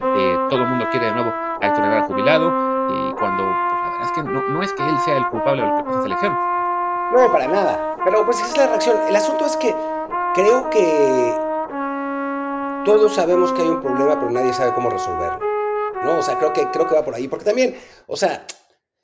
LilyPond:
\new Staff \with { instrumentName = "trombone" } { \time 4/4 \tempo 4 = 113 c'4 e'2 d'4 | c'2 f'2 | g'4 f'4 dis'8 d'8 c'8 f'8~ | f'2 dis'4 f'4 |
dis'2. f'4 | dis'2 cis'2~ | cis'4 c'4 cis'4 fis'4~ | fis'4 gis'4 fis'2 | }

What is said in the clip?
eh, todo el mundo quiere de nuevo a Héctor jubilado, y cuando, pues la verdad es que no, no es que él sea el culpable de lo que pasa en selección. No, para nada. Pero pues esa es la reacción. El asunto es que creo que todos sabemos que hay un problema, pero nadie sabe cómo resolverlo. ¿No? O sea, creo que, creo que va por ahí. Porque también, o sea,